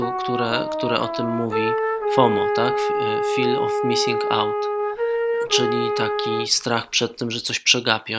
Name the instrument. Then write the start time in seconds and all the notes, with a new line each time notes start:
trombone
0.00 F#4
0.49 D#4
0.98 E4
1.51 A4
2.00 G#4
4.97 A#4
5.49 G#4